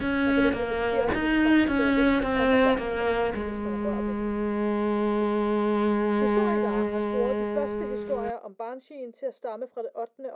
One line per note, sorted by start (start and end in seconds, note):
0.00 0.53 C#4
0.53 1.08 A#3
1.14 1.67 D#4
1.67 2.22 C#4
2.22 2.77 C4
2.77 3.33 A#3
3.34 8.30 G#3